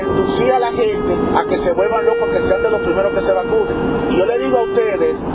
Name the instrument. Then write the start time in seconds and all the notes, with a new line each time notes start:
clarinet
0.00 G4
0.88 G#4
1.73 A#4
4.32 G4